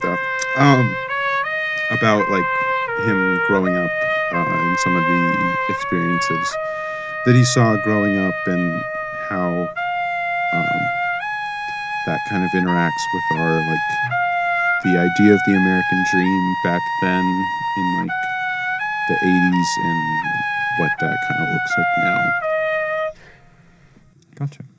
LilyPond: \new Staff \with { instrumentName = "trumpet" } { \time 4/4 \tempo 4 = 83 c''4. cis''8 dis''4 c''4 | ais'4 dis''4 c''2 | cis''4 dis''2.~ | dis''4. f''2 gis''8~ |
gis''4. ais''4 gis''4 f''8~ | f''8 fis''4 gis''4 ais''4.~ | ais''4 fis''4 gis''4 ais''4 | gis''4 fis''4 f''4 dis''4 | }